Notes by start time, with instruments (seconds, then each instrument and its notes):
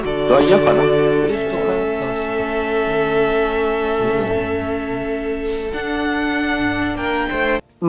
0.00 cello D3, viola F#4, violin A4 D5
1.27 cello A3, viola C#4, violin E5
5.72 viola D4, cello D4, violin F#5
6.95 cello A#3, violin A#4 G5
7.30 cello A3, violin C5